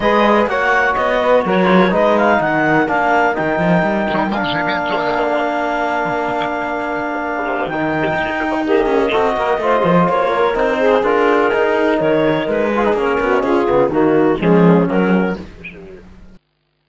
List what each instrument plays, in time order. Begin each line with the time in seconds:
0.00 cello G#3, trombone G#4, saxophone B4, clarinet D#5
0.47 cello A#3, trombone F#4, saxophone C#5, clarinet F#5
0.94 cello B3, clarinet D#5
1.19 saxophone B4
1.45 cello F#3, saxophone A#4, clarinet C#5
1.64 trombone F4
1.90 cello G#3, trombone D#4, saxophone B4, clarinet D#5
2.18 clarinet F5
2.38 cello D#3, saxophone A#4, clarinet F#5
2.87 cello A#3, trombone D4, clarinet F5
3.34 cello D#3, trombone D#4, clarinet G5
3.58 cello F3
3.82 cello G3
4.09 cello D#3
4.29 cello A#3, trombone D4, clarinet F5
7.67 cello D#3, trombone D#4, clarinet G5
8.16 cello D#4
8.65 trombone A#3, saxophone G4, clarinet D#5
8.86 cello C#4
9.08 trombone F#4, saxophone A4
9.14 cello C4
9.36 cello A#3, saxophone A#4
9.57 cello A3, trombone F4, saxophone C5
9.84 cello F3
10.09 cello A#3, clarinet C#5
10.32 saxophone A#4
10.54 cello C4, trombone D#4, clarinet C5
10.79 saxophone G#4
11.03 cello D4, trombone F4, clarinet A#4
11.52 trombone D#4, cello D#4
11.98 cello D#3, saxophone A#4, clarinet C#5
12.47 cello G#3, clarinet B4
12.72 trombone F4, saxophone G#4
12.85 trombone D#4
12.93 cello A#3, trombone C#4, clarinet A#4
13.20 cello B3, saxophone F#4
13.42 cello C#4, saxophone F4, clarinet G#4
13.66 cello C#3, trombone B3
13.88 cello D#3, trombone A#3, saxophone D#4, clarinet F#4
14.38 cello F3, trombone G#3, saxophone C#4, clarinet G#4
14.88 cello F#3, trombone F#3, clarinet A#4